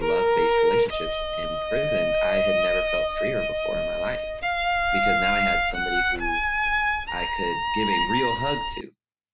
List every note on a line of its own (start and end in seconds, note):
0.00 0.88 A#4
0.89 4.41 D#5
4.41 5.73 F5
5.73 6.17 F#5
6.19 7.07 G#5
7.07 8.81 A#5